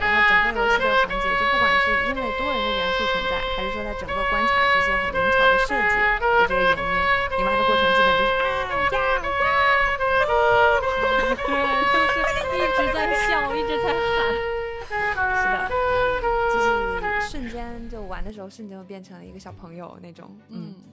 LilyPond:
\new Staff \with { instrumentName = "oboe" } { \time 4/4 \tempo 4 = 111 gis'4 ais'8 c''8 cis''2 | c''2.~ c''8 cis''8~ | cis''4. c''4 gis'4 ais'8 | c''8 cis''4 c''2~ c''8 |
cis''8 c''8 cis''4. c''8 ais'4 | c''4 cis''2 c''4 | gis'4 ais'2~ ais'8 gis'8 | fis'4 b'4 ais'4. gis'8 | }